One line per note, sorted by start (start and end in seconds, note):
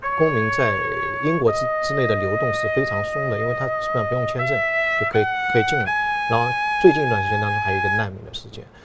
0.02 1.46 C#5
1.46 4.38 D#5
4.38 5.11 E5
5.13 5.86 F#5
5.86 8.05 G#5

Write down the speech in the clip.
公民在英国之之内的流动是非常松的，因为他基本上不用签证就可以可以进来。然后最近一段时间当中还有一个难民的事件，